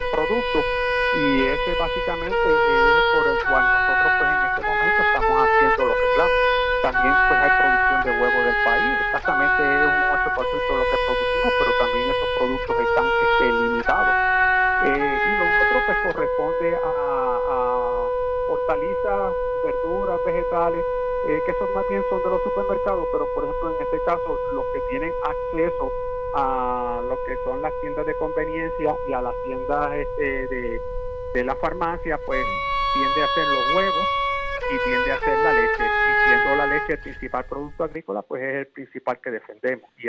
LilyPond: \new Staff \with { instrumentName = "oboe" } { \time 4/4 \tempo 4 = 52 b'2 ais'4 fis'4 | gis'8 a'8 b'4 fis'4 gis'4 | fis'4 b'2 ais'4 | fis'4 gis'4 b'2~ |
b'1~ | b'1~ | b'1 | cis''2 b'8 a'8 gis'4 | }